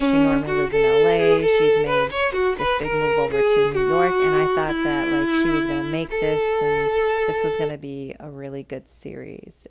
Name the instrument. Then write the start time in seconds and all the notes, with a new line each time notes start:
violin
0.00 C#4
0.46 F#4
0.71 A4
1.18 G#4
1.41 A4
1.86 B4
2.11 C#5
2.32 F#4
2.58 B4
2.83 A#4
3.31 G#4
3.74 F#4
4.67 E4
6.10 A4